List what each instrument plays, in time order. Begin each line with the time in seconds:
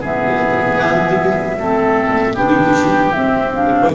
0.00 bassoon E3, clarinet B3, oboe G#4, flute E5
1.57 bassoon A3, clarinet C4, oboe A4
2.33 bassoon B3, clarinet D4, oboe G4, flute G5
3.12 clarinet C4, bassoon C4, flute E5
3.52 clarinet D4, flute F5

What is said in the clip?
delle tre cantiche, canti politici, e poi